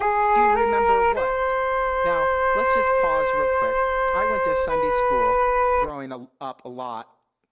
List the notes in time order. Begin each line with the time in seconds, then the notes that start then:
0.00 G#4
0.55 A#4
1.15 C5
4.68 B4